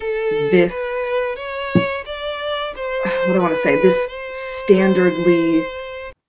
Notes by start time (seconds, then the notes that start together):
0.00 A4
0.69 B4
1.36 C#5
2.05 D5
2.76 C5
3.39 B4
4.07 C5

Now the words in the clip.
this, what do I want to say, this standardly